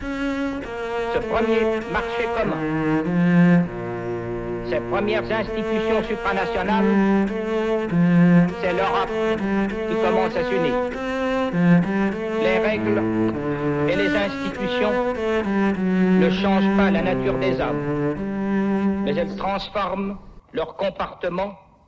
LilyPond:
\new Staff \with { instrumentName = "cello" } { \time 4/4 \tempo 4 = 99 cis'4 ais4 a4 ais4 | dis4 f4 ais,2~ | ais,4 a4 ais4 g4 | a4 f4 ais4 a8 g8 |
a4 b4 c'4 f8 g8 | a4 a,4 d4 d'8 cis'8 | b4 a8 g8 fis4 g4 | c4 d4 g2 | }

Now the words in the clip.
ce premier marché commun, ces premières institutions supranationales, c'est l'Europe qui commence à s'unir. Les règles et les institutions ne changent pas la nature des hommes, mais elles transforment leur comportement